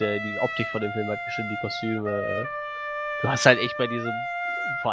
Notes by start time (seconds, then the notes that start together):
0.00 E5
0.80 F5
2.05 D#5
2.43 D5
4.04 F5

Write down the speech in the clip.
der, die Optik von dem Film hat gestimmt, die Kostüme. Äh, du hast halt echt bei diesem, vor